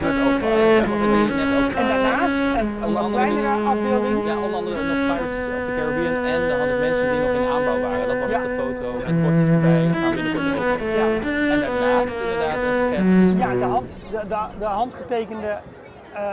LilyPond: \new Staff \with { instrumentName = "cello" } { \time 4/4 \tempo 4 = 139 cis'4 a4 gis4 cis'4 | c'4 cis'4 gis2~ | gis2. cis'4 | b1~ |
b1~ | b4 e2 e'8 dis'8 | cis'8 b8 a4 d'4 b4 | ais4 b4 fis4 b,4 | }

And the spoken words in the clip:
net open waren. en Ja. sommige die net open waren. En daarnaast een, een wat andere kleinere afbeelding. Ja, onder andere nog Pirates of the Caribbean en de Haunted Mansion die nog in aanbouw waren. Dat was Ja. op de foto met bordjes erbij, gaan binnenkort open. Ja, En daarnaast inderdaad een schets. ja de, hand, de, de, de handgetekende